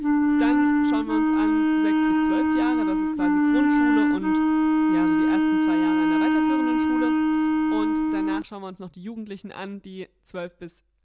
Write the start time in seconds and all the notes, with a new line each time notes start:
0.00 D4
1.05 D#4
3.15 D4
4.19 D#4